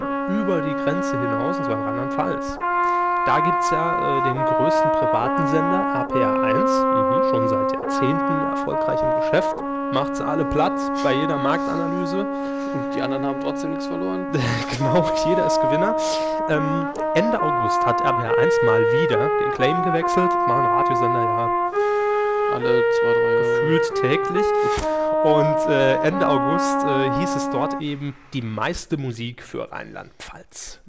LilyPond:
\new Staff \with { instrumentName = "trombone" } { \time 4/4 \tempo 4 = 69 cis'2. f'4~ | f'4 dis'4 cis'4 c'4~ | c'4 cis'4 dis'4 cis'4~ | cis'1~ |
cis'4 dis'2 cis'8 dis'8 | f'4 ais'4 gis'8 fis'8 f'4~ | f'4 gis'4 ais'4. g'8 | gis'8 dis'4. cis'2 | }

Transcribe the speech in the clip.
über die Grenze hinaus, und zwar in Rheinland-Pfalz. da gibt es ja äh, den größten privaten Sender, RPR 1, schon seit Jahrzehnten erfolgreich im Geschäft. Macht sie alle platt bei jeder Marktanalyse. Und die anderen haben trotzdem nichts verloren. genau, jeder ist Gewinner. Ähm, Ende August hat RPR 1 mal wieder den Claim gewechselt. Das machen Radiosender ja Alle zwei, drei Jahre. gefühlt täglich. Und äh, Ende August äh, hieß es dort eben die meiste Musik für Rheinland-Pfalz.